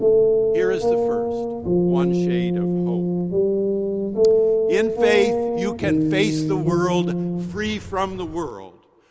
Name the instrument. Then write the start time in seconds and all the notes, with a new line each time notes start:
tuba
0.00 A3
0.81 A#3
1.65 F3
3.30 G3
4.15 A3
4.96 A#3
5.82 D#3
6.64 F3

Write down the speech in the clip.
Here is the first one shade of hope. In faith, you can face the world free from the world